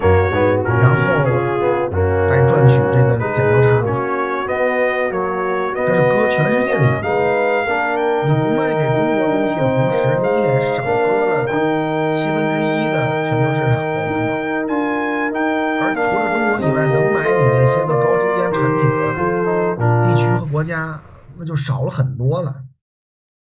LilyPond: <<
  \new Staff \with { instrumentName = "trumpet" } { \time 4/4 \tempo 4 = 94 cis''4 ais'4 gis'4 fis'4~ | fis'4 b'4 cis''4 dis''4 | cis''4 dis''2 f''4~ | f''8 g''2.~ g''8 |
f''2 g''2~ | g''2. gis''4 | g''4 f''4 dis''2 | d''4 c''2 ais'4 | }
  \new Staff \with { instrumentName = "horn" } { \time 4/4 fis'2 f'4 cis'4~ | cis'4 gis'4 fis'2~ | fis'2. b'4 | ais'2. c''4~ |
c''4 ais'2.~ | ais'1~ | ais'4. gis'8 g'4 c''4 | ais'2 a'4 f'4 | }
  \new Staff \with { instrumentName = "trombone" } { \time 4/4 ais8 b8 cis'4. b8 ais4~ | ais4 dis'4 cis'4 b4 | fis4 b4. cis'8 dis'4 | d'4 dis'2.~ |
dis'4 d'4 dis'2~ | dis'2. f'4 | dis'4 d'4 dis'4 f'4~ | f'4 g'4 f'8 dis'8 d'4 | }
  \new Staff \with { instrumentName = "tuba" } { \time 4/4 fis,8 gis,8 ais,8 b,8 cis4 fis,4 | fis4 gis4 ais4 b4 | ais4 b4. ais8 gis4 | ais4 dis4 dis'8 d'8 c'8 ais8 |
gis4 ais4 dis2~ | dis2 dis'4 d'4 | dis'4 ais4 c'8 ais8 a4 | ais4 dis4 f4 ais,4 | }
>>